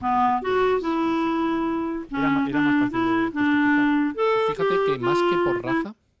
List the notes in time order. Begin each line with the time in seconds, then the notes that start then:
0.01 B3
0.41 F#4
0.80 E4
2.11 C#4
2.50 D4
2.90 E4
3.32 D4
4.14 A4
4.56 G4
4.99 F4
5.63 E4